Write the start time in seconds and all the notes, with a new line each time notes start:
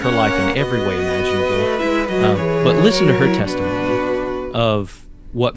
0.00 A#3 C#4 C#5 F#5
0.56 B3 F#4 B4 D#5
1.52 A3
1.78 G#3 E4 E5
2.07 F#3 F#4 D#5
2.36 E3 G#4 C#5
2.88 F#3 F#4 A#4
3.20 E4
3.43 B2 D4 F#4 B4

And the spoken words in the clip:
her life in every way imaginable. Um, but listen to her testimony of what